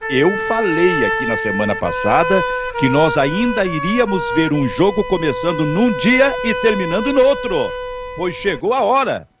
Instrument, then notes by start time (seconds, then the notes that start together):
oboe
0.01 A4
1.83 B4
2.73 A#4
3.19 B4
3.63 C#5
4.05 A#4
4.52 B4